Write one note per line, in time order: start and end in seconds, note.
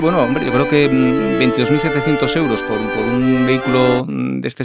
0.00 0.82 B3
0.00 0.80 D4
0.00 0.80 B4
0.00 0.80 G5
0.80 1.59 C#4
0.80 1.58 E4
0.80 2.39 A4
0.80 1.60 E5
1.58 3.18 D4
1.58 2.39 D4
1.58 2.38 F5
2.38 3.21 B3
2.38 3.99 G4
2.38 3.18 G5
3.21 4.00 C4
3.21 3.63 C4
3.21 3.60 E5
3.60 4.00 D4
3.60 4.00 F5